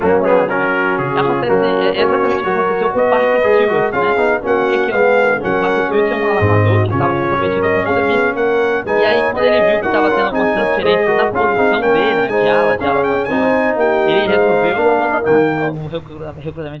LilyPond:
<<
  \new Staff \with { instrumentName = "trumpet" } { \time 4/4 \tempo 4 = 122 fis'8 gis'8 ais'4 gis'4 fis'4 | cis''2 dis''2 | f''4 fis''4 f''4 fis''4 | dis''2 cis''4. dis''8 |
f''4 fis''4 gis''4 dis''4 | fis''4 gis''4 dis''4 f''4 | g''4 gis''4 f''8 g''8 gis''4 | g''4 f''2 g''4 | }
  \new Staff \with { instrumentName = "horn" } { \time 4/4 cis'4 fis'4. f'8 cis'4 | fis'4 ais'4 b'4. ais'8 | gis'4 fis'4 gis'4 ais'4 | gis'4. fis'8 f'4 ais'4 |
gis'4 ais'4 b'8 cis''8 dis''4 | ais'4 gis'8 cis''8 c''8 ais'8 gis'4 | ais'4 c''4 gis'4 c''4 | g'4 c''4 ais'2 | }
  \new Staff \with { instrumentName = "trombone" } { \time 4/4 ais8 b8 cis'2 ais4 | cis'4 fis'2 gis'8 fis'8 | f'8 dis'8 cis'4 b4 cis'4~ | cis'4 c'4 cis'2~ |
cis'2 dis'4 gis'4 | fis'8 f'8 dis'4 gis'8 fis'8 f'8 dis'8 | cis'4 dis'4 cis'4 dis'4~ | dis'2 d'4 ais4 | }
  \new Staff \with { instrumentName = "tuba" } { \time 4/4 fis2 cis4 fis4 | ais4 fis4 b4 gis4 | cis'8 b8 ais4 gis4 fis4 | gis4 gis,4 cis4 fis4 |
cis'8 b8 ais4 gis8 ais8 b8 cis'8 | dis'8 cis'8 c'8 ais8 gis4 cis'8 c'8 | ais4 gis4 cis'4 c'4 | ais4 gis4 ais4 dis4 | }
>>